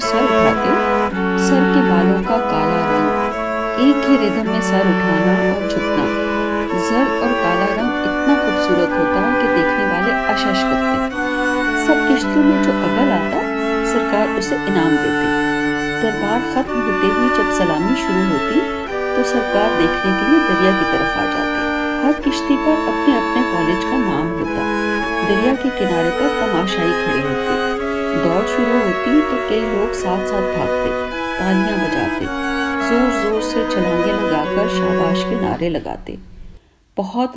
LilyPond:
<<
  \new Staff \with { instrumentName = "violin" } { \time 4/4 \tempo 4 = 54 cis''8 b'8 a'4 b'4 cis''4 | d''2 cis''4 d''4 | b'4 e''4 fis''4 e''4~ | e''4 fis''2 a''4~ |
a''4 g''2. | a''2 gis''4 fis''4 | gis''8 fis''8 e''2 dis''4 | gis''4 fis''8 e''8 dis''4 cis''4 | }
  \new Staff \with { instrumentName = "oboe" } { \time 4/4 e'4 fis'4 e'2 | a'4 b'4 a'8 g'8 fis'4 | g'2 fis'4 b'4 | a'2. d''4 |
e''4 d''2. | cis''2 b'8 cis''8 dis''4~ | dis''4 cis''2 b'4~ | b'4 cis''4 b'2 | }
  \new Staff \with { instrumentName = "clarinet" } { \time 4/4 a8 b8 cis'4 b4 a8 cis'8 | fis'4 e'2 d'4~ | d'4 c'4 d'2 | cis'4 d'4. e'8 fis'4 |
e'8 a'8 g'8 f'8 e'4 d'4 | e'2. b'8 a'8 | gis'2 fis'2 | e'8 dis'8 cis'4 dis'8 e'8 fis'4 | }
  \new Staff \with { instrumentName = "cello" } { \time 4/4 a8 gis8 fis4 gis4 a4 | fis4 gis4 a4 b4~ | b4 c'4 b8 a8 g4 | a4 d2 d'4 |
cis'4 b4 ais2 | a2 gis8 a8 b4 | c'4 cis'8 b8 ais4 b4 | e'4 ais4 b4 fis4 | }
>>